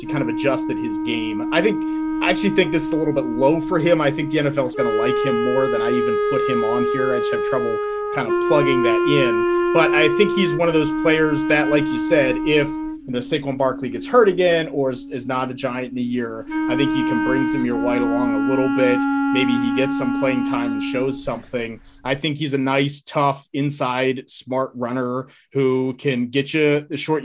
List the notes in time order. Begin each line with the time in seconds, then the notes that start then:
0.00 D#4
4.73 G#4
8.26 F4
10.61 D#4
12.96 C#4
16.48 D#4
17.67 C#4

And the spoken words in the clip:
He kind of adjusted his game. I think. I actually think this is a little bit low for him. I think the NFL is going to like him more than I even put him on here. I just have trouble kind of plugging that in. But I think he's one of those players that, like you said, if you know Saquon Barkley gets hurt again or is, is not a giant in the year, I think you can bring Zamir White along a little bit. Maybe he gets some playing time and shows something. I think he's a nice, tough, inside, smart runner who can get you the short